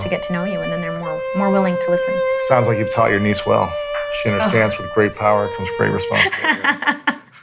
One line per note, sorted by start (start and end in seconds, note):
0.00 1.03 D5
1.03 3.07 C5
3.07 5.13 D5
5.16 6.17 A#4